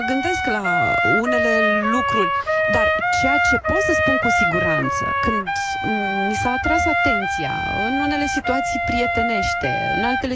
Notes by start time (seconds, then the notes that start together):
0.00 F#5
0.64 F5
1.25 D#5
1.82 C#5
2.45 D#5
3.00 F5
3.64 D#5
4.22 F5
4.52 D#5
4.82 C#5
5.45 G5
6.64 F5
7.21 G5
8.43 F5
9.63 G5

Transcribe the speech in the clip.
gândesc la unele lucruri, dar ceea ce pot să spun cu siguranță, când mi s-a atras atenția în unele situații prietenește, în altele